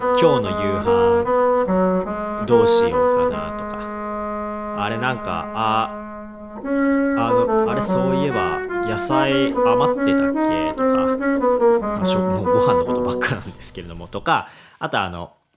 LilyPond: \new Staff \with { instrumentName = "bassoon" } { \time 4/4 \tempo 4 = 145 b4 gis4 ais4 b4 | fis4 gis4 ais4 b4 | gis1~ | gis1 |
cis'4. b8 a8 gis8 fis4 | fis'4 f'4 dis'8 cis'8 b4 | cis'4 dis'4 c'4 cis'8 b8 | ais8 gis8 fis4 b4 b,4 | }